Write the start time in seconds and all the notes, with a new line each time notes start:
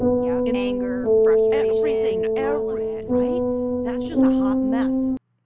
0.00 B3
1.03 A3
3.08 B3
4.15 C4